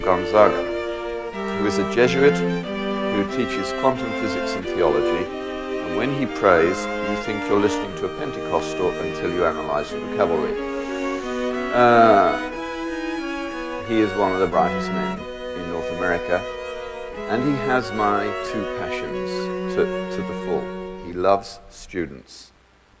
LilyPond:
<<
  \new Staff \with { instrumentName = "violin" } { \time 4/4 \tempo 4 = 91 d''2 e''4 f''8. g''16 | d''4 e''4 f''4 d''4 | dis''4. f''2 dis''8~ | dis''1 |
cis''4 dis''8 e''8 fis''4 gis''4~ | gis''4 fis''4 e''4 dis''4~ | dis''2 e''4 fis''8 e''8 | dis''4 cis''2. | }
  \new Staff \with { instrumentName = "violin" } { \time 4/4 a'4 ais'2 a'4 | g'2 c''4 g'4~ | g'2 c''4 ais'4 | g'2. gis'4~ |
gis'8 fis'4. b'2 | cis''2 b'8 ais'8 b'4~ | b'2. cis''4~ | cis''8 b'4. ais'2 | }
  \new Staff \with { instrumentName = "viola" } { \time 4/4 f'2 g'4 c'4 | b4 c'2 f'4 | dis'2. d'4 | ais2. b4 |
cis'4 b8. cis'16 b8 dis'8 e'4~ | e'4 fis'2.~ | fis'2 gis'4 fis'4~ | fis'1 | }
  \new Staff \with { instrumentName = "cello" } { \time 4/4 d'8 c'8 ais4 g4 f4 | g4 c'4 a4 b4 | c'4. ais8 gis4 ais4 | dis2. gis4 |
ais4 b8 cis'8 dis'8 b8 e'8 dis'8 | cis'8 b8 ais4 fis4 b4~ | b4 ais4 gis4 ais4 | b4 fis2. | }
>>